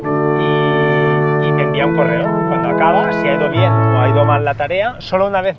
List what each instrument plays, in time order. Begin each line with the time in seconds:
0.00 tuba D3, trombone A3, horn F#4, trumpet D5
1.78 tuba E3, horn E4, trumpet B4
2.24 trombone G#3, trumpet A4
2.42 trombone F#3
2.63 trombone G#3
2.69 trumpet B4
3.54 tuba A2, trombone C#4, trumpet A4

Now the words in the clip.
y, y, me envía un correo. Cuando acaba, si ha ido bien o ha ido mal la tarea, solo una vez